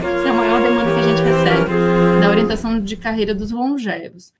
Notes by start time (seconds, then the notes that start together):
0.00 A#3 F4 C#5
0.83 E3 G4
1.27 C4 C5
1.48 C#4 A#4
1.66 F3 C4 F4 G#4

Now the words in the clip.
Essa é a maior demanda que a gente recebe da orientação de carreira dos longevos.